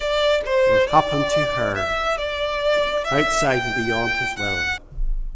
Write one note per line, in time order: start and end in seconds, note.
0.00 0.41 D5
0.45 0.87 C5
0.87 1.74 D5
1.75 2.17 E5
2.17 3.04 D5
3.04 3.48 E5
3.49 4.36 G5
4.36 4.78 F#5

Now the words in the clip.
will happen to her outside and beyond his will.